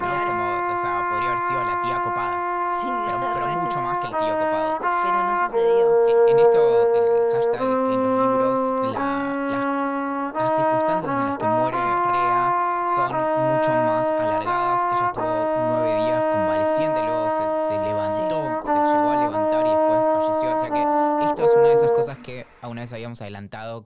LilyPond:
\new Staff \with { instrumentName = "trombone" } { \time 4/4 \tempo 4 = 87 f'1~ | f'2 dis'4 f'4 | ais2. c'4~ | c'4 cis'2 dis'4 |
cis'8 dis'8 f'2 dis'4~ | dis'4 f'4 dis'2~ | dis'2. d'4 | dis'2 d'4 ais4 | }